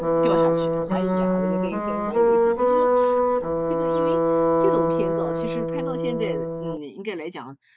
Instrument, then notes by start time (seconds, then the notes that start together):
bassoon
0.00 E3
0.89 F#3
1.70 G#3
2.13 A#3
2.56 B3
3.41 E3